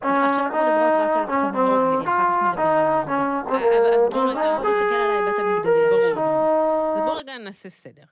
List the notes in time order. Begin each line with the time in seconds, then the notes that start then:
0.03 C#4
0.52 D#4
1.28 C#4
1.53 C4
2.04 F4
2.57 D#4
3.06 C#4
3.48 C4
3.59 A#3
4.12 C4
4.34 D#4
4.63 G#4
5.64 A#4
6.15 D#4